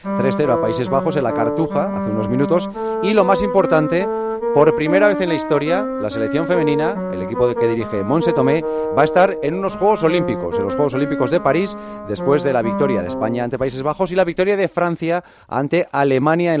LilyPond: \new Staff \with { instrumentName = "bassoon" } { \time 4/4 \tempo 4 = 143 g4 e4 fis4 d4 | g2~ g8 a4 b8~ | b8 c'4 a4 ais4 d'8~ | d'8 dis'4 c'4 cis'4 ais8~ |
ais8 fis4 b8 ais8 gis4 ais8~ | ais8 dis2~ dis8 gis4 | f4 ais8 c'8 cis'4 gis4~ | gis4 f4 g4 c4 | }